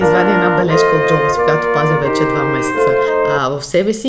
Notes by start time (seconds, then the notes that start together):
0.00 A#3 D4 F4 A#4
0.68 A3 F4 C5 D#5
1.34 A#3 A#4 D5
2.03 D#4 G4 C5
2.73 A3 F4 C5
3.06 D#4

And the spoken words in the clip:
извадя една бележка от джоба си, която пазя вече два месеца а, в себе си